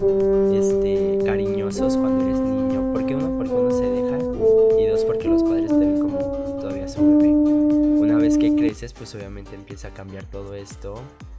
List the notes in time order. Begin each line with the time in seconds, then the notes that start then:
0.00 G3
1.77 C4
3.48 B3
4.38 A3
5.24 E4
5.67 D4
6.09 C#4
6.96 D4